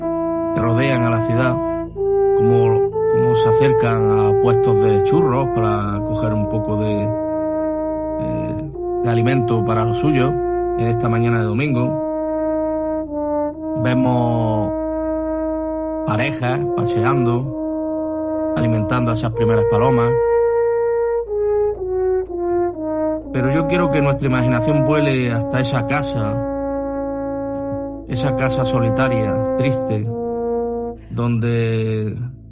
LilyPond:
\new Staff \with { instrumentName = "horn" } { \time 4/4 \tempo 4 = 62 e'2 g'4 a'4 | g'4. f'8 dis'2~ | dis'4 f'2. | dis'4. d'8 dis'2~ |
dis'4 f'4 dis'2 | ais'2 gis'8 fis'8 f'8 dis'8 | cis'4 dis'4 cis'2~ | cis'4 c'2 ais4 | }